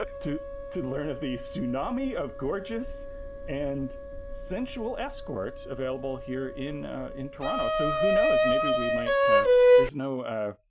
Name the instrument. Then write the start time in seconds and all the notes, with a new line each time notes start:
violin
0.00 C#5
7.42 D#5
9.06 C#5
9.45 B4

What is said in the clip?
to to learn of the tsunami of gorgeous and sensual escorts available here in uh, in Toronto. So who knows? Maybe we might. Uh, there's no